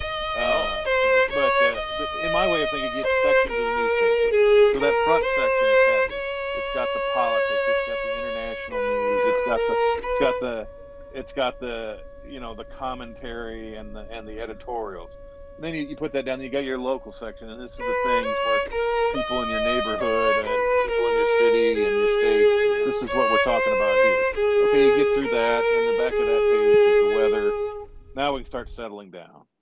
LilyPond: \new Staff \with { instrumentName = "violin" } { \time 4/4 \tempo 4 = 69 dis''4 c''8 cis''8 dis''4. c''8 | ais'4 gis'8 ais'8 c''4 cis''4~ | cis''2 b'4 ais'8 b'8 | cis''1~ |
cis''1~ | cis''8 b'8 cis''8 ais'8 dis''4 cis''8 b'8 | ais'4 gis'4. cis''8 c''4 | gis'4 ais'4 gis'2 | }